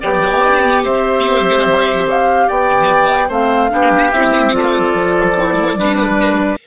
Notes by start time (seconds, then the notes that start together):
0.00 B3 G4 D5 G5
0.83 C4 C5 E5
2.09 F5
2.47 B3 D5 G5
3.28 A3 C4 C5 F5
3.69 B3 D4 G4
4.12 C4 E4 E5
4.51 F4 A4 D5
4.94 F3
5.36 E4
5.76 G3 D4 B4